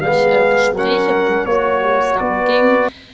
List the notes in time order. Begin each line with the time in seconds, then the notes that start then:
0.00 G#3 B3 G#4 F5
0.71 F#3 C#4 A#4
0.77 F#5
1.45 A#3 F#4 C#5
2.18 B3 B4 D5